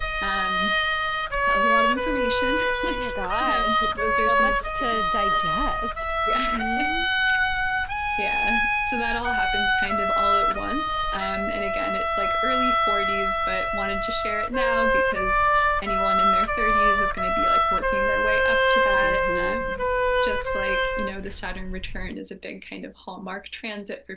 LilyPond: \new Staff \with { instrumentName = "oboe" } { \time 4/4 \tempo 4 = 91 dis''2 cis''4 b'4~ | b'4 dis''4 cis''4 dis''4~ | dis''4 e''4 fis''2 | gis''2 fis''4 e''4 |
dis''4 e''2.~ | e''2 c''4 d''4 | e''4 d''4 e''4 c''4~ | c''2 b'4 c''4 | }